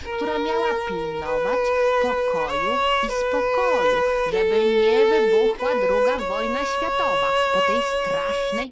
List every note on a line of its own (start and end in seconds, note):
0.04 1.25 A#4
1.25 2.47 B4
2.47 3.08 C#5
3.08 4.31 B4
4.31 5.55 A4
5.58 6.18 B4
6.18 8.65 C#5